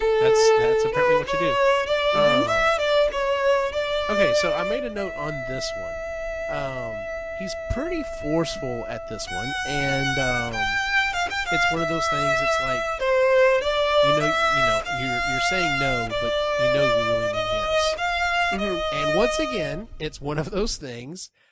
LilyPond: \new Staff \with { instrumentName = "violin" } { \time 4/4 \tempo 4 = 97 a'4. b'8 cis''4 d''4 | e''8 d''8 cis''4 d''2 | e''1~ | e''2. fis''4~ |
fis''4 g''4 f''16 g''16 f''8 e''4~ | e''4 c''4 d''4 e''4 | f''2 d''2 | dis''4 f''4 dis''2 | }